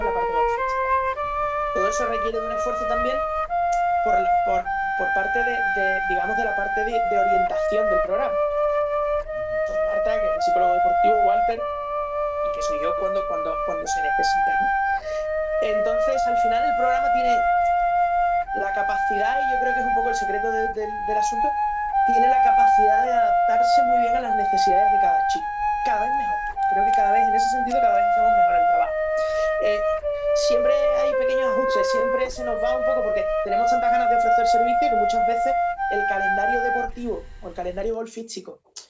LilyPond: \new Staff \with { instrumentName = "flute" } { \time 4/4 \tempo 4 = 52 ais'8 c''8 d''4 dis''4 f''4 | g''2 f''8 dis''8 d''4 | dis''4 f''4 d''2 | g''4 dis''4 f''2 |
g''2 gis''4 g''4 | f''4 g''4 gis''4 g''4 | f''4 dis''4 d''4 c''4 | dis''4 f''2 g''4 | }